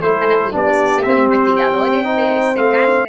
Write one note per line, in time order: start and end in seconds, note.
0.00 0.51 A3
0.00 0.51 E4
0.00 0.54 A4
0.00 0.52 C5
0.51 1.05 B3
0.51 1.02 D4
0.51 2.05 G4
0.51 1.02 D5
1.02 2.03 C4
1.02 2.57 C4
1.02 1.27 E5
1.29 1.55 C5
1.56 2.57 G5
2.03 2.54 D#4
2.03 3.05 C5
2.57 3.05 A3
2.57 3.05 C4
2.57 3.05 F5